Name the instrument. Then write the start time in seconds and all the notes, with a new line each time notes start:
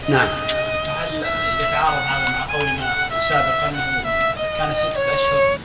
violin
0.02 D#5
1.23 E5
1.86 F#5
2.47 G#5
2.81 F#5
3.10 E5
3.73 F#5
4.04 E5
4.36 D#5
4.95 C#5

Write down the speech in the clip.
نعم. فهل يتعارض هذا مع قولنا السابق أنه كان ستة أشهر